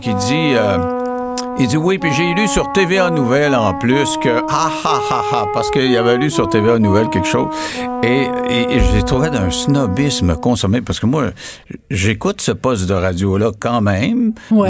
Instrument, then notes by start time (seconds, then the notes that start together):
saxophone
0.00 B3
1.94 C#4
2.89 B3
3.40 C#4
3.86 D#4
4.83 G#4
5.80 F#4
6.28 E4
6.77 D#4
7.70 B3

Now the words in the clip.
qui dit, euh, il dit oui, puis j'ai lu sur TVA Nouvelle en plus que ah ah ah ah parce qu'il avait lu sur TVA Nouvelle quelque chose et, et, et j'ai trouvé d'un snobisme consommé parce que moi j'écoute ce poste de radio là quand même Ouais.